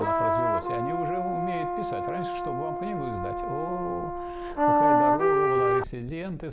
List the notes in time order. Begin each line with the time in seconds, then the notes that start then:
0.00 E4
0.63 F4
4.56 D4
5.19 G4